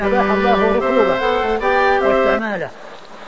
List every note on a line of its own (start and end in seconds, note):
0.00 0.81 G3
0.00 1.19 G4
0.00 0.80 B4
0.00 0.79 D5
0.79 1.20 C4
0.79 1.59 C5
0.79 1.18 E5
1.18 1.40 B3
1.18 1.59 A4
1.18 1.58 F#5
1.41 1.59 A3
1.59 1.99 B3
1.59 2.39 G4
1.59 1.99 D5
1.59 2.00 G5
1.99 2.39 C4
1.99 2.39 C5
1.99 2.39 E5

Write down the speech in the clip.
أباح الله ركوبه واستعماله